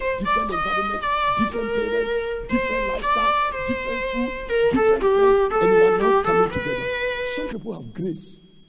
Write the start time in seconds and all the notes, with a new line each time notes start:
0.00 C5
0.24 D5
0.51 D#5
1.01 D5
1.52 A#4
2.49 C5
3.02 D5
3.52 C5
4.49 A#4
4.75 A4
5.00 G4
5.50 A4
6.00 G4
6.24 A4
6.50 B4